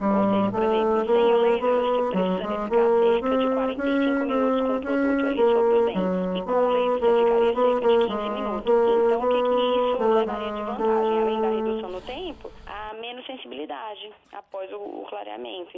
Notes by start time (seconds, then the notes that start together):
0.00 G3
0.51 A3
1.06 A#3
1.59 B3
2.13 F#3
2.42 G#3
2.69 A#3
3.20 C4
3.77 C#4
4.27 C4
4.83 C#4
5.36 A#3
5.94 F#3
6.45 B3
7.00 A#3
7.54 B3
7.82 A#3
8.07 G#3
8.65 A#3
9.19 B3
9.98 A3
10.25 G#3
10.77 A3